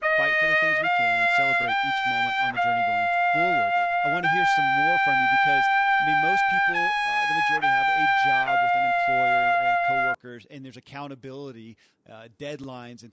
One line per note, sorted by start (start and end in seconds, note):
0.02 0.83 D#5
0.83 1.67 F5
1.67 2.52 G5
2.56 4.23 F5
4.23 6.74 G5
6.74 7.58 G#5
7.61 8.45 G5
8.46 10.14 F5